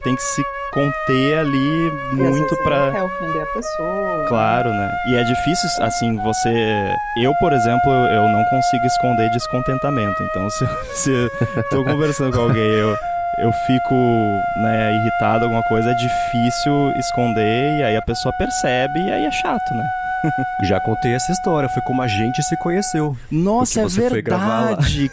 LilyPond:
\new Staff \with { instrumentName = "flute" } { \time 4/4 \tempo 4 = 83 cis''4 dis''4 cis''4 c''4 | cis''4 dis''4 f''2~ | f''8 fis''8 gis''4 f''2~ | f''4 dis''2 cis''4~ |
cis''4 dis''4 f''2~ | f''1~ | f''4 fis''2.~ | fis''1 | }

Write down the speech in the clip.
tem que se conter ali muito para quer ofender a pessoa. Né? Claro, né? né? E é difícil assim você, eu, por exemplo, eu não consigo esconder descontentamento. Então, se, se tô conversando com alguém, eu eu fico, né, irritado, alguma coisa, é difícil esconder e aí a pessoa percebe e aí é chato, né? Já contei essa história, foi como a gente se conheceu. Nossa, é verdade,